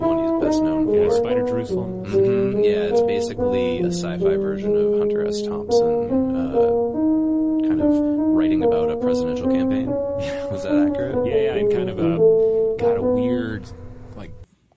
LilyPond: \new Staff \with { instrumentName = "tuba" } { \time 4/4 \tempo 4 = 143 e'4 dis'4 gis8 ais8 b4 | fis4 g4 gis4 ais4 | b4 f4 g4 gis4~ | gis4. ais4 c'4 ais8~ |
ais8 dis'2 d'4 dis'8~ | dis'8 ais4 b4 c'4 cis'8~ | cis'4. d'8 cis'8 b8 a8 gis8 | fis8 e8 a4. ais8 b4 | }